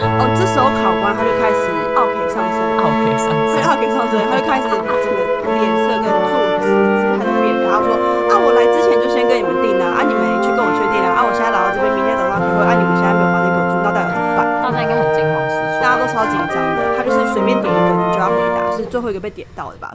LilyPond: <<
  \new Staff \with { instrumentName = "clarinet" } { \time 4/4 \tempo 4 = 102 cis''2 b'2 | cis''1~ | cis''16 b'4 cis''4 d''4 ais'8.~ | ais'16 c''4 d''2~ d''8. |
c''4 f''2 g''4~ | g''4 f''2.~ | f''4 g''2.~ | g''4 f''8 dis''8 d''8 dis''8 d''4 | }
  \new Staff \with { instrumentName = "saxophone" } { \time 4/4 a'2 b'2 | a'1~ | a'16 b'4 a'2 g'8.~ | g'16 f'2.~ f'8.~ |
f'4. g'8 a'4 d''4 | c''4 a'2. | ais'1 | dis''8 d''8 c''8 ais'8 a'4 ais'4 | }
  \new Staff \with { instrumentName = "trombone" } { \time 4/4 e'1~ | e'1~ | e'2~ e'16 d'4.~ d'16~ | d'16 c'4.~ c'16 ais2 |
c'2 f'2 | e'4 c'2. | d'4 dis'2~ dis'8 f'8 | g'4 c'4 f'2 | }
  \new Staff \with { instrumentName = "double bass" } { \time 4/4 a,4 a4 gis2 | a1~ | a16 gis4 a4 fis4 g8.~ | g16 a4 ais2~ ais8.~ |
ais4 a4 d'8 c'8 ais4 | c'4 f2. | ais4 dis2 dis'8 d'8 | c'8 ais8 a8 g8 f4 ais4 | }
>>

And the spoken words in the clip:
哦，这时候考官他就开始 OK 上升，OK 上他升，OK 上升，他就开始 整个脸色跟坐姿姿态都变了。然后说啊，我来之前就先跟你们定了啊，你们去跟我确定了啊，我现在来到这边，明天早上要开会啊，你们现在没有房间给我住，那到底要怎么办？大家应该很惊慌失措，大家都超紧，张的，他就是随便点一个，你就要回答，是最后一个被点到的吧？